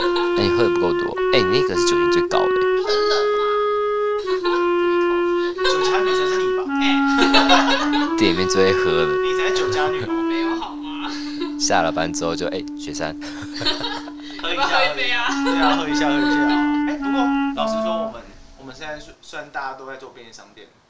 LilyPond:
\new Staff \with { instrumentName = "clarinet" } { \time 4/4 \tempo 4 = 106 f'2 fis'4 f'4 | fis'4 gis'2~ gis'8 fis'16 f'16~ | f'4.~ f'16 fis'2 cis'16~ | cis'4.~ cis'16 d'8 e'8 fis'4~ fis'16~ |
fis'4.~ fis'16 e'4 d'4~ d'16~ | d'1~ | d'2. cis'4 | d'2 cis'4 a4 | }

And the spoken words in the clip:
那 你喝的不够多。哎，你那个是酒精最高的。就很冷嘛。补一口。酒家女才是你吧？哎。店里面最会喝的。你才是酒家女哦。没有好吗？下了班之后就哎，雪山。喝一下，喝一杯啊！对啊，喝一下，喝一下啊！哎，不过老实说，我们我们现在虽然大家都在做便利商店，